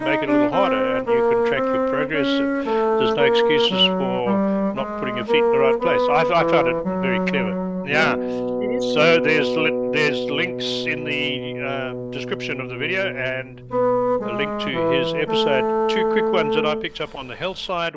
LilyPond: \new Staff \with { instrumentName = "bassoon" } { \time 4/4 \tempo 4 = 114 dis'8 d'8 c'4 ais4 c'4 | cis'4 a4 ais4 fis4 | g4 gis4 ais4 b4 | e4 fis2 b,4~ |
b,1~ | b,1~ | b,2 b4 gis4 | e4 a2. | }